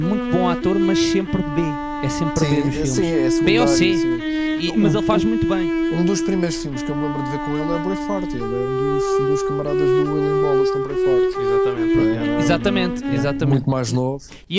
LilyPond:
\new Staff \with { instrumentName = "viola" } { \time 4/4 \tempo 4 = 143 b4. e'4. d'4~ | d'2. e'4~ | e'2 dis'4 e'4~ | e'1 |
d'1 | g'2. fis'4 | g'2 fis'4 g'4 | e'4 d'4 b4 cis'4 | }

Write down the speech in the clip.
muito bom ator, mas sempre B. É sempre B nos sim, filmes. sim, é B ou C. sim. E- mas Um- ele faz muito bem. Um dos primeiros filmes que eu me lembro de ver com ele é o Braveheart. Ele é um dos, dos camaradas do William Wallace no Braveheart. Exatamente. Ah, yeah. Exatamente, é, exatamente. Muito mais novo. E